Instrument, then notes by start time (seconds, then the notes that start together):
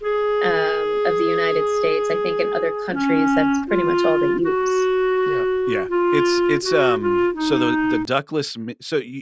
clarinet
0.00 G#4
2.92 C#4
3.67 F4
4.41 F#4
5.88 F4
6.62 F#4
7.00 F4
7.33 D#4